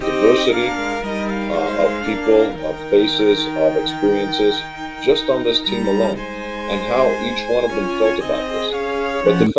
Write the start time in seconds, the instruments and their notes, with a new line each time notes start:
0.00 cello C4, viola D#4, violin G4 D#5
0.49 cello A#3, viola D4, violin A#4 F5
0.76 cello G#3
1.02 cello G3, viola D#4, violin D#5
1.29 violin F5
1.54 cello G#3, violin C5
2.01 cello A#3, viola D4, violin A#4
2.54 cello D#3, viola D#4, violin G5
5.12 cello D#4
5.63 cello G3, violin A#5
6.14 cello G#3, violin C5 G#5
7.68 cello C#4, viola F4, violin C#5
8.19 cello C4, viola D#4, violin D#5
8.46 viola G#4
8.71 cello C#4, violin C#5 F5
9.23 cello F3, viola C#4, violin F#5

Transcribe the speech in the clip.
diversity uh, of people, of faces, of experiences just on this team alone and how each one of them felt about this. But the mm-hmm.